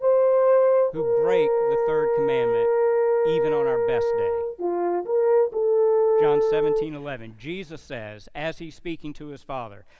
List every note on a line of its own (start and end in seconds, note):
0.00 0.92 C5
0.95 4.59 A#4
4.59 5.04 F4
5.05 5.51 A#4
5.52 6.89 A4